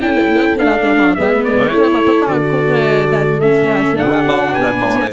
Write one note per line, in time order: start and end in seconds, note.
0.00 0.57 C#4
0.00 0.57 E4
0.00 1.16 A4
0.00 0.58 G5
0.58 1.15 D4
0.58 1.17 D4
0.58 1.14 F5
1.14 1.72 G#3
1.14 1.71 B3
1.14 1.72 B4
1.14 1.43 E5
1.44 1.68 D5
1.68 2.27 A3
1.68 2.26 E4
1.68 4.51 A4
1.68 2.25 C#5
2.26 3.39 D3
2.26 3.39 F#4
2.26 3.40 D5
3.39 3.95 A3
3.39 3.95 C#4
3.39 3.97 E5
3.95 4.24 D4
3.95 5.07 D4
3.95 4.54 F#5
4.26 4.54 C#4
4.51 5.07 B3
4.51 5.07 B4
4.51 5.07 G#5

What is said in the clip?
l'offre et la demande. Hein, le devis, Ouais. là, va pas faire un cours euh, d'administration. Le monde là, de Montréal.